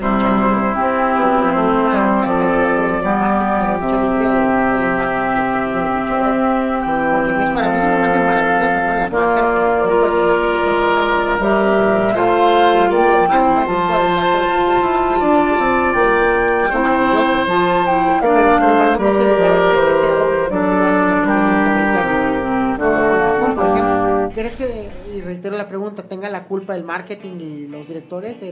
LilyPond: <<
  \new Staff \with { instrumentName = "flute" } { \time 4/4 \tempo 4 = 79 c''4 g'4 c''4 d''4~ | d''4 e''2.~ | e''4 g''4 f''2 | d''2. e''4 |
f''4 g''4 a''2~ | a''4 g''2 a''8 g''8 | f''4 d''4 c''4 d''4 | ais'2 a'4 g'4 | }
  \new Staff \with { instrumentName = "oboe" } { \time 4/4 e'2. a'4 | g'1~ | g'2 a'2 | f'4 ais'2. |
c''4 d''8 c''2~ c''8 | d''2 c''2 | d''8 c''8 ais'2 a'4 | g'2 fis'4 d'4 | }
  \new Staff \with { instrumentName = "clarinet" } { \time 4/4 g4 c'2. | b4 c'2.~ | c'1 | ais4 f'2 g'4 |
f'4. e'8 f'2~ | f'2 e'4 f'8 e'8 | d'4 g'2 d'4~ | d'4 dis'8 c'8 a8 ais16 c'16 ais4 | }
  \new Staff \with { instrumentName = "bassoon" } { \time 4/4 c4 c'8 b8 a8 g8 f4 | g4 c2. | c'4 e4 f2 | ais2 gis4 g4 |
a4 ais8 c'8 f4 f'8 e'8 | d'8 c'8 ais4 c'4 f4 | ais8 a8 g8 f8 e4 fis4 | g4 c4 d4 g,4 | }
>>